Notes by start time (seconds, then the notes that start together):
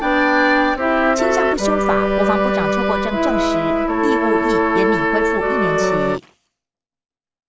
0.00 B3 D4 D5 G5
0.75 C4 E4 G4 E5
1.17 F#4 A4
1.57 G3 G4 B4 D5
3.08 G#3 E4 E5
3.87 A3 A4 C#5
5.39 G#3 F#4 D5
5.79 F#3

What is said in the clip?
倾向不修法，国防部长邱国正证实，义务役延拟恢复一年期。